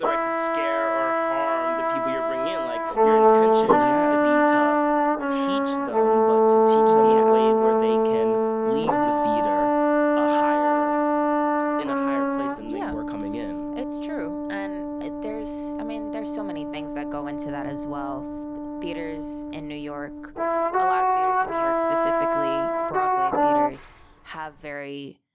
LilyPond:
\new Staff \with { instrumentName = "trombone" } { \time 4/4 \tempo 4 = 81 e'1 | a4 d'2 cis'4 | a1 | d'1 |
cis'4 d'2.~ | d'1~ | d'2.~ d'8 e'8 | fis'4 e'2 fis'8 d'8 | }